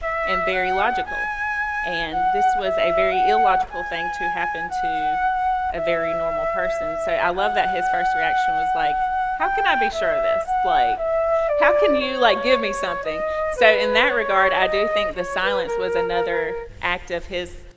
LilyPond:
\new Staff \with { instrumentName = "flute" } { \time 4/4 \tempo 4 = 115 e''4 fis''4 gis''2 | fis''4 e''4 fis''4 gis''4~ | gis''4 fis''2 e''4~ | e''2 fis''2~ |
fis''2 g''4 e''4 | fis''4 e''4 d''4 cis''4~ | cis''4 dis''4 b'4 cis''4 | dis''4 cis''8 b'8 ais'2 | }